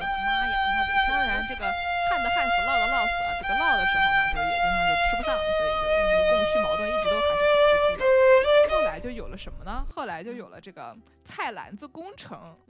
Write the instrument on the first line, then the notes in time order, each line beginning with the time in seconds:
violin
0.00 G5
1.62 F5
3.42 G5
4.36 F5
5.23 D#5
7.04 D5
7.99 C5
8.43 D5
8.68 D#5